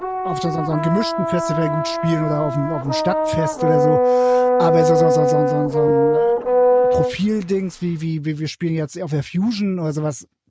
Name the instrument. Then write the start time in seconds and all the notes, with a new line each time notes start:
trombone
0.00 F#4
0.71 E4
2.88 D#4
3.56 B3
5.69 A#3
6.41 B3